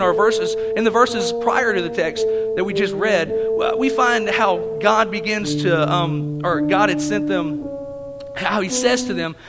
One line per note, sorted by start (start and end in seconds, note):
0.00 1.07 A3
1.07 2.14 A#3
2.14 2.69 A3
2.70 3.24 G3
3.27 5.40 A3
5.40 6.49 D3
6.50 7.59 D4
7.61 8.69 C#4
8.69 9.24 B3